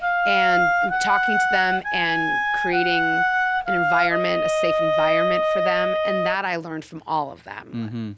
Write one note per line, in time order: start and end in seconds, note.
0.00 0.89 F5
0.89 1.80 F#5
1.83 2.71 G#5
2.71 3.62 F#5
3.65 4.10 F5
4.10 6.35 D#5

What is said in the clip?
and, and talking to them and creating an environment, a safe environment for them. And that I learned from all of them.